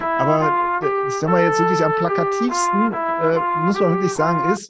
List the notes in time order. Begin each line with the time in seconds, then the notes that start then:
0.00 E4
0.40 F4
0.81 G4
1.27 A4
2.07 G4
2.50 F4
2.92 E4
3.35 F4
3.74 G4
4.18 F4